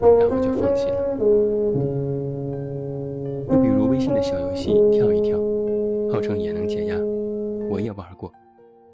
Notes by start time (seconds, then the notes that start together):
0.01 A#3
0.30 C4
0.60 C#4
1.18 G#3
1.73 C#3
3.49 C4
4.06 C#4
4.67 G#3